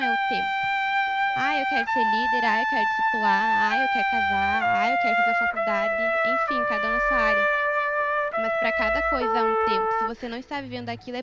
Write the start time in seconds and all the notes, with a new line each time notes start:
0.00 G5
1.86 A5
3.70 G5
4.60 F5
5.55 E5
6.47 D5
8.32 E5
9.20 A4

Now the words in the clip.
é o tempo. Ah, eu quero ser líder, ah, eu quero discipular, ah, eu quero casar, ah, eu quero fazer a faculdade, enfim, cada um na sua área. Mas para cada coisa há um tempo. Se você não está vivendo aquilo é